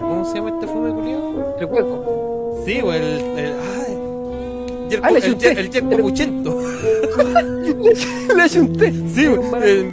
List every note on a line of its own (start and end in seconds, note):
0.00 0.66 E4
0.66 1.34 D#4
1.35 1.70 C#4
1.70 2.04 B3
2.04 2.71 A#3
2.71 5.78 B3
5.80 6.46 C4
6.46 6.80 B3
6.82 7.14 A3
7.14 8.49 B3
8.49 9.18 E3
9.23 9.90 B3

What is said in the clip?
¿cómo se llama este fome culiao? El hueco. Sí, o el, el Yerko- Ah, le el. Yer- el Yerko Puchento. Le ayunté. Sí, en